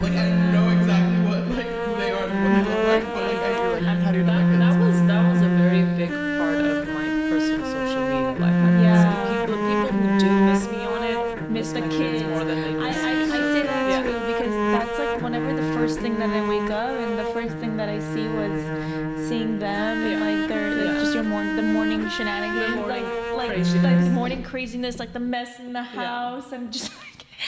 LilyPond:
\new Staff \with { instrumentName = "cello" } { \time 4/4 \tempo 4 = 79 f2 ais4 g8 a8 | ais4 f2. | d'4 dis'4 c'4 f4 | ais8 gis8 g4 ais4 dis4~ |
dis4 dis'8 d'8 c'8 ais8 gis8 ais8 | dis4 gis4 ais4 dis4~ | dis2 dis'4 d'4 | dis'4 f'4 ais4 f4 | }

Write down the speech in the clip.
Like I know exactly what like who they are and what they No, look like. But like I, know. you're like, I'm- how do you know my that, kids? that was that was a very big part of my personal social media life. I Yeah. would say people the people who do miss me on it miss the my kids. more than they miss I, me. I, I So say cute. that Yeah. too because that's like whenever the first thing that I wake up and the first thing that I see was seeing them and Yeah. like their like Yeah. just your morning the morning shenanigans morning like like like the morning craziness like the mess in the house and just like